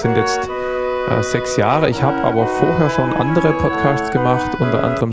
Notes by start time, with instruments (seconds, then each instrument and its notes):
0.00 bassoon A#3, clarinet F#4, oboe C#5, flute F#5
0.47 bassoon B3, oboe B4, flute D#5
1.90 bassoon C#4, clarinet E4, oboe A#4, flute F#5
2.36 bassoon D#4, clarinet F#4, oboe B4
2.79 clarinet E4, bassoon E4, flute G#5
3.04 bassoon D#4
3.26 bassoon C#4, oboe C#5
3.47 bassoon B3
3.68 bassoon A3, flute F#5
4.11 bassoon B3, clarinet D#4, oboe B4
4.59 bassoon C#4, clarinet G#4, flute E5